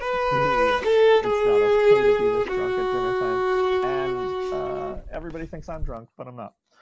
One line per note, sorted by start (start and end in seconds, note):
0.00 0.82 B4
0.84 1.23 A4
1.23 2.47 G#4
2.47 4.94 F#4